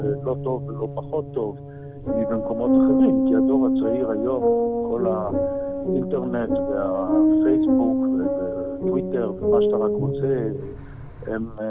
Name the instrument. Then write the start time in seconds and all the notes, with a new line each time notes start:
tuba
0.00 C#3
2.06 C#4
2.65 C4
3.81 C#4
4.40 A#3
4.98 F#3
5.32 C#4
5.84 F#3
6.48 C#4
7.07 D#4
7.66 C4
8.22 C#4
8.81 F#3
9.41 G#3
9.98 C#3